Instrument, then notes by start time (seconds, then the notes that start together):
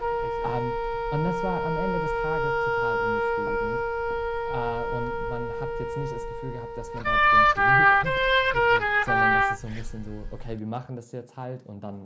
oboe
0.00 A#4
7.04 D5
7.55 G4
8.05 C5
8.54 A#4
8.80 G#4
9.06 G4